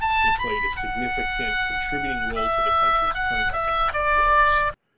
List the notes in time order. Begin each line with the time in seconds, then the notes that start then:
0.00 A5
0.38 B5
0.76 F#5
2.35 E5
3.14 F#5
3.52 E5
3.93 D5